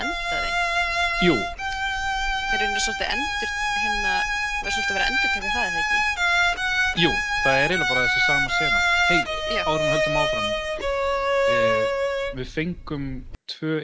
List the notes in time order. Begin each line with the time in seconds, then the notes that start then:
0.00 F5
1.58 G5
3.11 G#5
4.63 G5
5.41 G#5
6.16 F5
6.56 F#5
6.96 G#5
7.71 F#5
8.48 F5
9.25 D#5
10.80 C#5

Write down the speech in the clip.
endaði? jú, Þeir eru svolítið endur, hérna, verður svolítið að vera endur teka það eða ekki? jú, það er eiginlega bara þessi sama sena. Hei, árum höldum áfram, uh, við fengum tvö